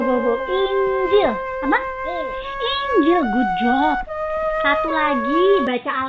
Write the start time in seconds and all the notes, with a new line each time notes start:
0.00 C5
2.43 C#5
3.21 F#5
4.07 D#5
4.88 C#5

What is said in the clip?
bu, bu. Injil apa? Injil. Injil good job. Satu lagi baca